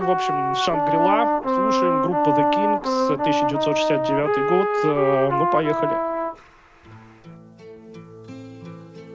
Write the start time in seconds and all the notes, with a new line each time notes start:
0.00 F#4
0.72 D4
1.43 C4
2.10 D4
2.83 C4
3.17 D4
3.52 D#4
4.23 G#4
4.95 G4
5.30 F4
5.63 E4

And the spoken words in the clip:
В общем, Шангрила. Слушаем группу The Kings, 1969 год. Э, ну, поехали.